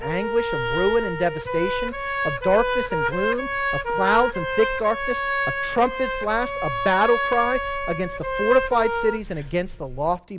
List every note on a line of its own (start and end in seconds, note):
0.00 1.45 A#4
1.45 1.91 B4
1.91 2.40 C#5
2.41 2.89 B4
2.90 3.11 A#4
3.11 3.35 C5
3.37 3.84 C#5
3.84 4.32 A#4
4.33 4.82 C5
4.83 5.78 C#5
5.78 6.26 C5
6.26 8.20 C#5
8.22 8.70 C5
8.70 9.18 A#4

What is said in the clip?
anguish, of ruin and devastation, of darkness and gloom, of clouds and thick darkness, a trumpet blast, a battle cry against the fortified cities and against the lofty